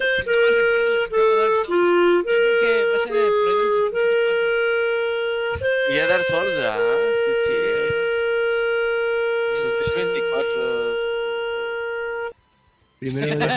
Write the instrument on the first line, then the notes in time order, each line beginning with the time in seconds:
clarinet
0.00 C5
0.25 A#4
1.10 A4
1.67 F4
2.24 A#4
3.09 G#4
3.91 A#4
5.60 C5
6.74 A#4